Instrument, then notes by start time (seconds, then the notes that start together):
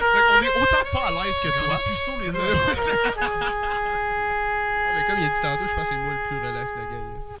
oboe
0.00 A#4
0.42 C5
0.84 C#5
2.33 C5
2.76 A#4
3.16 G#4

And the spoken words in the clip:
Donc, on est autant pas à l'aise que On toi. est puceaux, les deux. Mais- Ouais, mais comme il a dit tantôt, je pense que c'est moi le plus relax de la gang. hein.